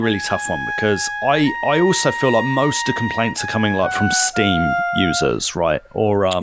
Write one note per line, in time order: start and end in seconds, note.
0.00 1.43 G#5
1.43 3.35 A#5
3.36 3.82 G#5
3.82 4.30 F#5
4.33 5.29 F5